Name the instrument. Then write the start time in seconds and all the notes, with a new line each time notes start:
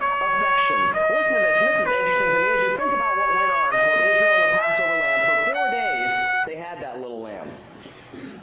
trumpet
0.00 C#5
0.93 D#5
1.85 B4
2.79 C#5
3.70 D#5
4.60 E5
5.54 F#5